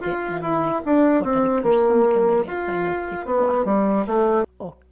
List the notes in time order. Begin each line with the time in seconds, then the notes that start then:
0.00 F4
0.41 E4
0.85 D4
1.23 C4
1.63 A#3
2.46 F4
3.25 B3
3.64 G3
4.06 A3